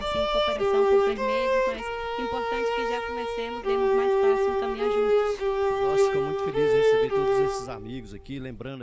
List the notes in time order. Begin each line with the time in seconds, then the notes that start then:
0.00 D5
0.58 G4
1.16 C5
1.78 A#4
3.63 G4
4.78 G#4
5.39 G4
6.53 A4
7.09 G4